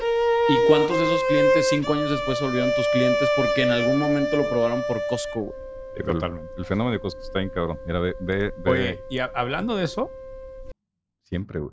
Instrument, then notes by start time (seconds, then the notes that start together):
violin
0.00 A#4
0.90 C5
1.82 D5
5.39 C5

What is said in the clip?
¿Y cuántos de esos clientes cinco años después se volvieron tus clientes porque en algún momento lo probaron por Costco, güey? El- Totalmente. El, fenómeno de Costco está bien cabrón. Mira, ve, ve, ve Oye, y a- hablando de eso, siempre, güey.